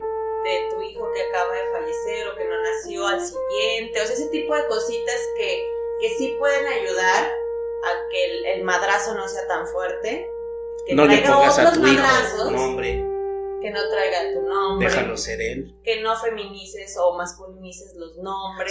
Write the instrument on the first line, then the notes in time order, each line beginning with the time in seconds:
horn
0.00 A4
0.94 A#4
2.36 A4
2.84 F4
3.32 C5
3.80 A#4
12.28 G4
13.72 A4
14.17 G4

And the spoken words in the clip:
de tu hijo que acaba de fallecer o que no nació al siguiente, o sea, ese tipo de cositas que, que sí pueden ayudar a que el, madrazo no sea tan fuerte. Que no le pongas a tu hijo nombre que no traiga tu nombre. Déjalo ser él. Que no feminices o masculinices los nombres.